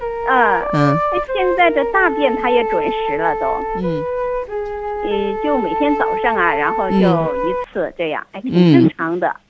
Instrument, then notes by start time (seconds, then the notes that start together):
flute
0.00 A#4
0.61 D5
1.27 C5
1.61 A#4
1.92 A4
3.81 B4
4.48 G#4
5.10 A4
7.02 B4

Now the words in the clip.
嗯，嗯哎，现在这大便它也准时了都，嗯呃，就每天早上啊，然后就一次这样，哎，挺嗯正常的。